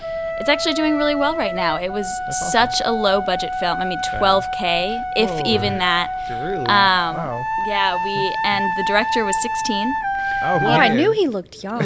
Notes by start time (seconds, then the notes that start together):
0.00 E5
1.86 F#5
7.29 A5
10.02 G5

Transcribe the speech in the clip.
it's actually doing really well right now. It was That's awesome. such a low budget film. I mean, 12k, if Whoa. even that. Really? Um, wow. Yeah, we and the director was 16. Oh, Oh, I knew he looked young.